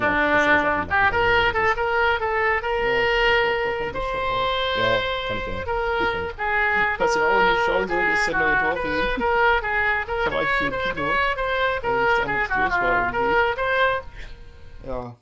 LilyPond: \new Staff \with { instrumentName = "oboe" } { \time 4/4 \tempo 4 = 137 d'2 g'8 ais'4 a'8 | ais'4 a'4 ais'2~ | ais'4 c''2.~ | c''4 ais'4. gis'4. |
ais'2 gis'4 fis'4 | b'4 ais'4 gis'4 ais'8 cis''8~ | cis''8 c''8 cis''4 c''4 ais'4 | gis'8 fis'8 f'4 ais'4 c''4 | }